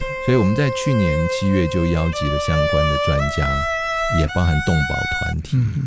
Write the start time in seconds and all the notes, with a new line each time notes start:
0.00 C5
2.12 D5
3.19 E5
4.28 F#5